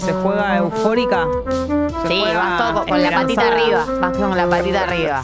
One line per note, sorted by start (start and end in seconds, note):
0.00 0.47 F#3
0.47 0.69 G3
0.69 0.93 A3
0.93 1.41 B3
1.45 1.67 C4
1.67 1.91 D4
1.91 2.37 E4
2.37 2.61 F4
2.62 2.87 E4
2.90 3.12 D4
3.12 3.36 C4
3.37 3.84 A#3
3.84 4.33 C4
4.33 4.81 F3
4.83 5.07 F4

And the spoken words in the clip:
¿Se juega eufórica? ¿Se Sí, juega vas todo con la patita esperanzada? arriba. Vas con la patita arriba.